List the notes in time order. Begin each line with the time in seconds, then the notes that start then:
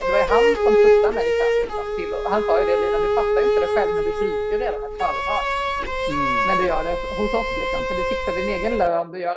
0.01 C5
0.29 A#4
0.54 G#4
1.12 A#4
1.69 G#4
4.99 C#5
5.86 C5
6.11 C#5
6.68 C5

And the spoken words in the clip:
Och det var ju han som puttade mig sen liksom till, och han sa ju det, Lina, du fattar ju inte det själv, men du driver ju redan ett företag. Mm. Men du gör det hos oss, liksom, för du fixar din egen lön, du gör